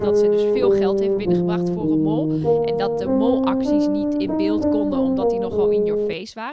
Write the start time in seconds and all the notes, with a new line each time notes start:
0.00 G#3
0.60 G3
1.25 F3
1.79 D#3
2.44 A#3
3.06 C4
3.65 D4
4.28 D#4
4.60 D4
4.90 C4
5.20 A#3
5.51 G#3